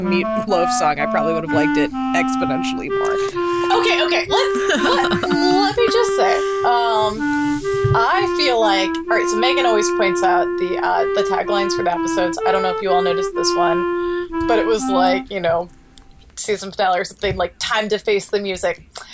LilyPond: \new Staff \with { instrumentName = "clarinet" } { \time 4/4 \tempo 4 = 126 g8 a8 b4 a4 d'4 | c'2 g'4 f'4~ | f'4 g'4 f'4 d'4 | g'2. d'4 |
g'4 f'4 e'4 f'4~ | f'2. g'4 | f'4 e'4 a'4 g'4 | f'2 e'4 c'4 | }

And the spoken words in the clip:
Meatloaf song, I probably would have liked it exponentially more. Okay, okay. Let, let, let me just say, um, I feel like all right. So Megan always points out the uh, the taglines for the episodes. I don't know if you all noticed this one, but it was like you know season finale or something like time to face the music.